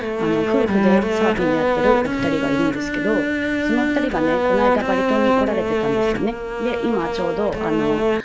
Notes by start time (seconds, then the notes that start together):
0.00 A3
0.68 G3
1.02 A3
1.37 B3
2.05 C#4
2.74 D4
4.11 B3
4.81 C4
5.47 A3
6.16 A#3
7.53 A3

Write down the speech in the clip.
あの夫婦でサーフィンをやってるお二人がいるんですけどそのお二人がねこの間バリ島に来られてたんですよね。で今ちょうどあの